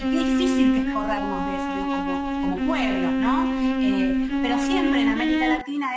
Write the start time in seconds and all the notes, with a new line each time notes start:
0.00 C4
0.84 C#4
2.57 C4
4.29 C#4
5.15 D#4